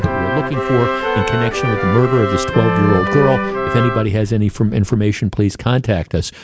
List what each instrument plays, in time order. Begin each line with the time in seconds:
0.00 cello C3, trombone E4, oboe G4 C5
0.51 cello C4, trombone G4, oboe C5 E5
1.01 cello B3, trombone A4, oboe F#5
1.26 cello A3
1.51 cello B3, trombone G4, oboe D5 G5
1.76 oboe F5
1.99 cello C4, oboe C5 E5
2.52 cello F3, trombone A4, oboe D5
3.00 cello G3, trombone G4, oboe B4
3.49 cello C3, oboe C5 E5